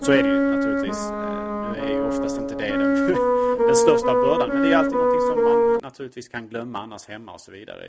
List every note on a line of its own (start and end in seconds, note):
0.00 0.85 C#4
0.85 1.75 G#3
1.75 2.65 C#3
2.67 3.11 C#4
3.11 3.56 B3
3.57 4.01 A#3
4.01 4.45 B3
4.46 4.91 C#4
4.91 5.34 B3
5.34 5.79 A#3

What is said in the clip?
Så är det ju naturligtvis. Eh, nu är ju oftast inte det den, den största bördan. Men det är alltid någonting som man naturligtvis kan glömma annars hemma och så vidare.